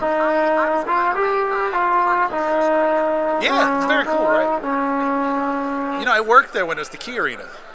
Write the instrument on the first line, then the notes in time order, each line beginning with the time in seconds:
trombone
0.00 D#4
0.86 F4
1.15 G4
1.72 F4
2.31 D#4
3.47 C#4
4.05 D#4
4.62 C#4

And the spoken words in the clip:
And I, I was blown away by Climate Pledge Arena. Yeah, it's very cool, right? An incredible venue. You know, I worked there when it was the Key Arena.